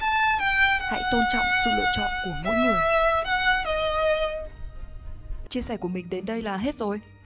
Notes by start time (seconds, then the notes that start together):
0.00 A5
0.39 G5
0.79 F#5
2.44 E5
3.24 F#5
3.64 D#5